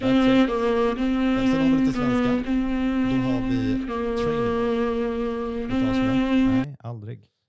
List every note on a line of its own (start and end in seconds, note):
0.01 0.48 C4
0.48 0.96 A#3
0.97 1.93 C4
1.95 2.43 B3
2.45 3.88 C4
3.88 5.69 A#3
5.69 6.64 C4